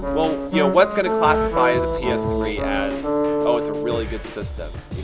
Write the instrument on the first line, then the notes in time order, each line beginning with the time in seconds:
bassoon
0.00 C#3
0.51 F#3
0.76 G#3
1.04 A3
1.50 E3
2.01 A2
2.55 C#3
3.01 D3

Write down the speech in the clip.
well, you know, what's going to classify the PS3 as, oh, it's a really good system? You